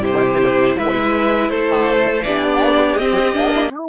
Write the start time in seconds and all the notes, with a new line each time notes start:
0.00 C3 E4 G4 C5
0.77 G#3 B4 E5
1.49 A3 A4 C5
2.23 B3 D4 G4 D5
2.96 C4 D#5
3.33 A#3 D4